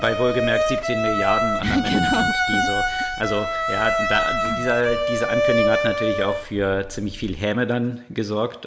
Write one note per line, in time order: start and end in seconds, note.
0.00 0.80 D#5
0.82 1.62 E5
1.62 3.22 F#5
3.22 4.82 E5
4.84 6.44 D5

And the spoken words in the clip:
Bei wohlgemerkt 17 Milliarden an Management, genau. die so, also ja, da, dieser, diese Ankündigung hat natürlich auch für ziemlich viel Häme dann gesorgt